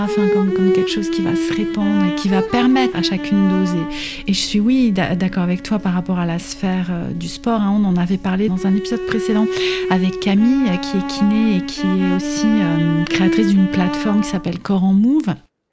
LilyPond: \new Staff \with { instrumentName = "viola" } { \time 4/4 \tempo 4 = 133 gis'4 fis'4 e'2 | d'4 a'8 g'8 fis'8 e'8 d'4~ | d'4 cis'2.~ | cis'1~ |
cis'2. fis'4~ | fis'2. cis'4~ | cis'2 d'8 cis'8 d'4~ | d'4 e'4 d'2 | }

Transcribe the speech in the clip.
enfin, comme, comme quelque chose qui va se répandre et qui va permettre à chacune d'oser. Et je suis, oui, d'accord avec toi par rapport à la sphère euh, du sport. Hein. on en avait parlé dans un épisode précédent avec Camille, euh, qui est kiné et qui est aussi créatrice d'une plateforme qui s'appelle Corps en Move